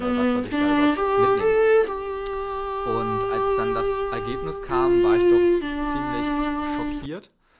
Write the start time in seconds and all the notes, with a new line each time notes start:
0.00 B3
0.51 D4
0.96 G4
1.39 A4
1.86 G4
4.70 F4
5.61 D4